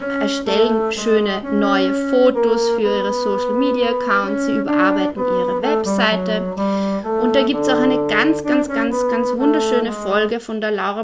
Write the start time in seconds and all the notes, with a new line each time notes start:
0.00 C#4
0.46 A3
0.96 G#3
1.42 C#4
2.34 A#3
2.83 B3
4.23 C#4
4.65 D4
5.15 B3
5.61 A3
5.84 G3
6.10 F#3
6.56 G3
7.02 A3
7.50 D3
8.43 D4
8.67 C#4
8.89 B3
9.38 A3
9.85 G#3